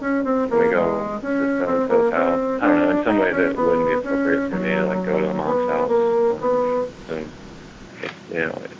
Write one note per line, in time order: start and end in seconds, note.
0.00 0.24 C#4
0.24 0.47 C4
0.50 0.73 A#3
0.73 1.20 G#3
1.21 1.65 C#4
1.65 1.88 C4
1.88 2.12 A#3
2.14 2.60 C4
2.60 3.06 D4
3.06 3.29 D#4
3.30 3.54 C#4
3.55 4.02 B3
4.02 4.50 C#4
4.51 5.44 F#3
5.44 5.87 B3
5.87 6.35 A#3
6.40 6.87 B3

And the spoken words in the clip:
can we go to so and so's house? I don't know. In some ways, it wouldn't be appropriate for me to like go to the mom's house. Um, so, it, you know,